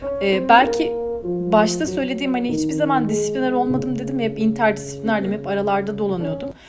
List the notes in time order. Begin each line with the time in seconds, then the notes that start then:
0.01 C#4
0.31 C4
0.63 A#3
1.23 F3
1.85 F#3
2.48 D#3
3.06 G#3
3.69 C#3
6.19 C#4